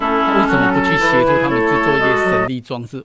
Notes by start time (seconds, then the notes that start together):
0.00 A3 C#4 E4 A4
0.27 G#3
0.47 F#3 F#4
0.73 A4
0.97 E3 E4 B4
1.26 G#4
1.48 A3 A4 C#5
1.98 G#3 F#4 D#5
2.24 F#3